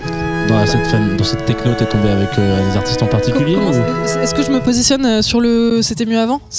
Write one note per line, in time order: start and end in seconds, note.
0.00 1.18 E3
0.00 2.35 E4
0.00 1.19 G#4
0.00 1.18 G#5
1.18 2.36 A3
1.18 2.37 C#5
1.18 3.53 F#5
2.35 3.52 B3
2.35 3.52 D#4
2.35 4.72 B4
3.52 4.70 E3
3.52 4.72 G#4
3.52 4.71 E5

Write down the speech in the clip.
Dans cette, fam- dans cette techno, t'es tombé avec euh, des artistes en particulier ou- euh, Est-ce que je me positionne euh, sur le c'était mieux avant?